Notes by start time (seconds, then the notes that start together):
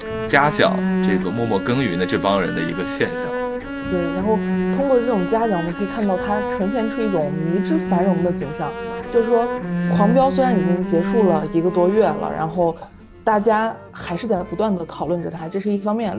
0.00 A3
0.32 G#3
0.61 F#3
1.22 C#4
2.42 D4
2.71 C#4
2.99 B3
3.63 C#4
4.22 F#3
4.80 C#4
5.41 D#4
5.71 C#4
6.03 B3
6.61 C#4
7.21 F#3
8.44 A#3
9.04 B3
9.61 F3
10.22 F#3
10.82 G3
11.41 G#3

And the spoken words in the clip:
嘉奖这个默默耕耘的这帮人的一个现象。对，然后通过这种嘉奖，我们可以看到它呈现出一种迷之繁荣的景象，就是说。狂飙虽然已经结束了一个多月了，然后大家还是在不断的讨论着它，这是一方面。